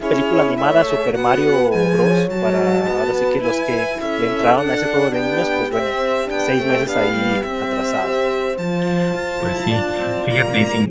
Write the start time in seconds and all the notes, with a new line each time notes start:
0.00 C#4 E4 G#4 C#5
0.56 A3 C#5 E5
0.86 G#4
1.12 B3 F#4 B4 F#5
1.71 F3 G#4 G#5
2.01 C#5
2.29 F#3 F#4 A5
2.85 B3 B4
3.39 E4 G#5
4.01 C#4 A4 E5
4.55 D4 F#5
5.12 B3 G4 G5
5.70 C4 E5
6.25 B3 D4 G5
6.57 A3 C4
6.84 B3 D4 F5
7.13 G3 B3
7.42 C4 E5
7.99 G4 C5
8.57 F3 F4 A5
9.14 F4
9.43 E4
9.68 D4 D5
9.97 C4
10.29 A#3 A#5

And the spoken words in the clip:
película animada, Super Mario Bros. Para ahora sí que los que le entraron a ese juego de niños, pues bueno, seis meses ahí atrasada. Pues sí, fíjate, y sin